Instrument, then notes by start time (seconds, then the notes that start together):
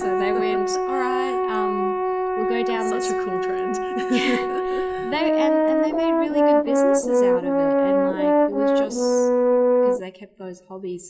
horn
0.00 F#4
5.16 D#4
5.92 E4
6.30 D4
6.64 C#4
7.03 B3
7.40 C#4
8.16 D4
8.50 C#4
8.89 B3